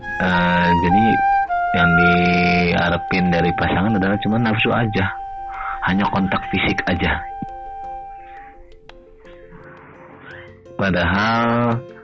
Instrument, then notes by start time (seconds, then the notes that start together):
flute
0.00 G#5
0.31 A#5
0.89 G5
1.47 F5
2.64 G5